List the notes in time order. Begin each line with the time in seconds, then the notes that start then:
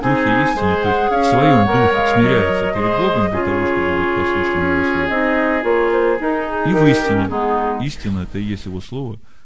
0.00 C4 D#4 G#4 G#5
0.54 G#3 G#4 C5
0.83 F#5
1.10 C#4 C#5 F5
1.37 C4
1.64 A#3 A#4 F#5
1.91 G#3 F5
2.21 F#3 D#5
2.73 G#3 G#4 C5
3.31 C#3 F4 G#4
3.47 C#5
4.56 C#4
5.08 C4 D#4 D#5
5.61 A#3 F4 C#5
5.92 C5
6.19 D#4 A#4
6.48 G#4
6.71 D#3 G4 A#4
7.03 C#4
7.28 G#3 B3 D#4 G#4